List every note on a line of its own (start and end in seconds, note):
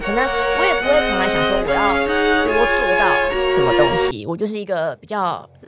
0.00 0.82 A#3
0.00 0.82 A#4
0.00 0.82 C#5
0.00 1.64 F#5
0.82 1.64 C4
0.82 3.29 G#4
0.82 1.64 D#5
1.67 2.05 C#4
1.67 4.11 C#5
1.67 2.08 F5
2.05 2.46 D#4
2.05 2.47 F#5
2.47 3.30 F4
2.47 3.29 G#5
3.29 4.11 A#3
3.29 3.69 F#4
3.29 4.11 A#5
3.69 3.89 F4
3.93 4.11 F#4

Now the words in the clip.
可能我也不会从来想说我要多做到什么东西，我就是一个比较。